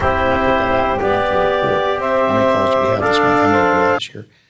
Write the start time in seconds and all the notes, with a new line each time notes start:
0.00 C4 E4 G4 C5
0.99 B3 G4 D5
1.97 C4 C5 E5
2.98 D4 A4 D5 F5
3.51 C5